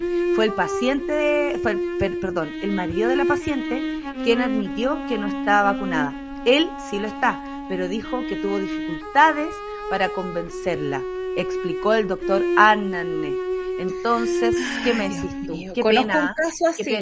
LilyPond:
\new Staff \with { instrumentName = "viola" } { \time 4/4 \tempo 4 = 123 f'4 g'4 f'2~ | f'4 dis'4 f'4 dis'4~ | dis'16 cis'16 c'4 cis'2 c'8~ | c'8 cis'2.~ cis'8~ |
cis'8 dis'2 gis'4.~ | gis'4. fis'2~ fis'8~ | fis'4 f'4 fis'2~ | fis'4 f'4 cis'2 | }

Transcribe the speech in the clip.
fue el paciente, fue el, perdón, el marido de la paciente quien admitió que no estaba vacunada. Él sí lo está, pero dijo que tuvo dificultades para convencerla, explicó el doctor Annane. Entonces, ¿qué me decís tú? Qué conozco un caso así,